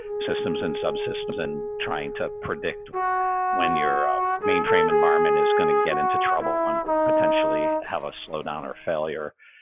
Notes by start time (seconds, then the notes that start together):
0.00 G#4
2.93 F#4
4.41 G#4
4.65 A4
4.90 G#4
5.89 F#4
6.40 E4
6.85 D#4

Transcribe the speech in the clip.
systems and subsystems, and trying to predict when your uh, mainframe environment is going to get into trouble and potentially have a slowdown or failure